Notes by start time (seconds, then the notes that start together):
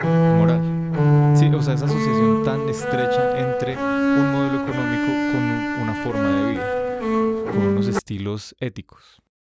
0.02 E3
0.95 D3
1.88 A3
2.80 B3
3.74 C#4
4.69 D4
6.10 C#4
6.55 B3
7.01 A3
7.50 G3